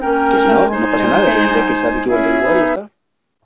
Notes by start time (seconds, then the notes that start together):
0.00 A#3 C#4 A#4 G5
0.68 G#3 D#4 C5 G#5
2.07 C#4 E4 G#4 E5
2.42 B3 D#4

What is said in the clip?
Que Yo si no, no pasa nada. que nada. que se ha equivocado igual y ya está.